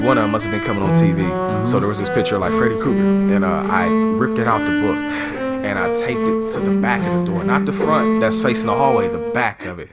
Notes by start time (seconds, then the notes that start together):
0.00 D4
0.40 E4
0.83 E3
1.21 F#3
2.02 B3
2.44 A3
2.87 G3
3.67 A3
4.51 D4
5.34 C4
5.75 A#3
6.13 A3
6.58 G3
6.99 F3
7.39 G3
7.83 A3
8.64 A#3